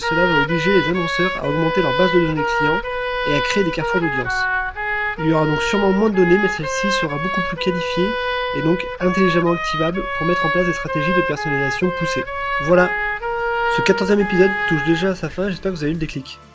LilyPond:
\new Staff \with { instrumentName = "oboe" } { \time 4/4 \tempo 4 = 127 ais'4 b'4 cis''4 b'4~ | b'4 ais'4 b'2 | ais'8 gis'8 fis'4 gis'4 ais'4~ | ais'4 gis'4 c''4 cis''4 |
b'2. cis''4 | dis''4 cis''2 c''4 | gis'4 c''4 cis''4 gis'4 | ais'2 gis'2 | }